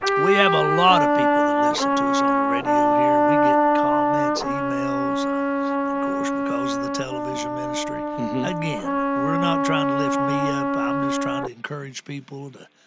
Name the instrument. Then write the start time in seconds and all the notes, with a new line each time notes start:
trombone
0.02 G4
0.88 D4
1.78 C#4
2.63 D4
4.42 C#4
7.06 D4
8.82 C#4